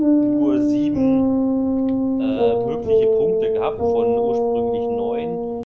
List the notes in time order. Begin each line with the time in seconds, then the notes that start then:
0.00 D4
0.94 C4
2.37 A#3
2.84 A3
3.78 A#3